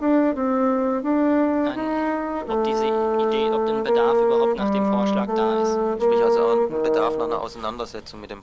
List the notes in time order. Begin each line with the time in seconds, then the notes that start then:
0.00 D4
0.35 C4
1.02 D4
1.74 D#4
2.47 A3
3.85 A#3
4.57 G3
5.26 A3
5.98 A#3
6.68 D#3